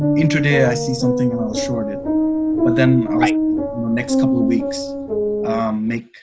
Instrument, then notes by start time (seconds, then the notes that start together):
tuba
0.00 D4
0.50 A#3
1.00 B3
1.53 C#4
2.05 D#4
2.58 E4
3.05 D#4
3.57 C#4
4.08 C4
4.58 C#4
5.08 G#3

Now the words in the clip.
intraday, I see something and I'll short it. But then I'll, right. you know, next couple of weeks, um, make